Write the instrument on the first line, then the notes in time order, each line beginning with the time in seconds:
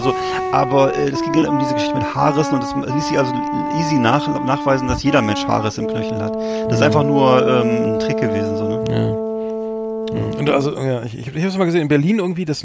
saxophone
0.00 F#4
1.09 E4
1.44 D4
2.12 C#4
2.85 D4
5.00 C#4
5.71 A3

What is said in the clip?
so. Aber äh, es ging ja um diese Geschichte mit Haarrissen und es ließ sich also easy nach, nachweisen, dass jeder Mensch Haarriss im Knöchel hat. Das ist einfach nur ähm, ein Trick gewesen, so ne? Ja. Und also, ja, ich, ich, ich habe es mal gesehen, in Berlin irgendwie, das ist